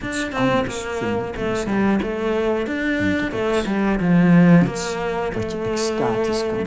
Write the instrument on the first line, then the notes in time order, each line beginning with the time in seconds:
cello
0.01 D4
0.32 C4
0.67 A#3
1.35 A3
1.66 G3
2.02 A3
2.67 D4
3.31 A3
3.66 G3
4.00 F3
4.65 A#3
5.33 A3